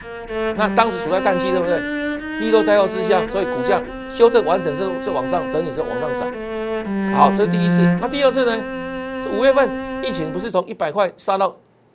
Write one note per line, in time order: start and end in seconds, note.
0.01 0.28 A#3
0.28 0.55 A3
0.56 0.82 G3
0.82 1.09 A#3
1.09 1.64 C4
1.65 2.19 D4
2.19 2.74 D#4
2.76 3.28 A3
3.28 3.83 B3
3.87 5.79 C4
5.79 6.33 B3
6.33 6.85 A3
6.85 7.40 G3
7.44 7.98 F3
7.98 10.46 C4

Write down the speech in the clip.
那当时处在淡季，对不对？利多在后之下，所以股价修正完成之后，就往上整理，之后往上涨。好，这是第一次。那第二次呢？五月份疫情不是从一百块杀到